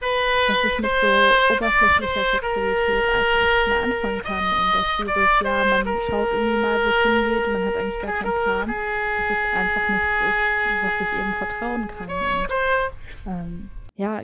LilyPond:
\new Staff \with { instrumentName = "oboe" } { \time 4/4 \tempo 4 = 149 b'2 c''2 | d''4 c''4 ais'2~ | ais'2~ ais'8 dis''4.~ | dis''8 d''4 c''4 ais'4.~ |
ais'1 | gis'8 ais'4 gis'2~ gis'8~ | gis'1~ | gis'2 cis''4 c''4 | }